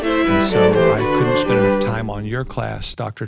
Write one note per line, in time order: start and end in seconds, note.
0.00 0.24 A3
0.00 0.50 E4
0.00 0.24 C5
0.00 0.50 E5
0.24 0.50 G3
0.24 0.48 B4
0.49 0.74 F#3
0.49 0.96 A3
0.49 0.73 A4
0.49 0.73 D5
0.73 0.94 E3
0.73 0.96 G4
0.73 0.97 C5
0.94 1.42 D3
0.94 1.91 D4
0.94 1.43 F#4
0.94 1.23 B4
1.23 1.47 C5
1.43 1.94 G3
1.43 1.91 G4
1.43 1.94 B4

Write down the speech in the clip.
and so I couldn't spend enough time on your class, Dr.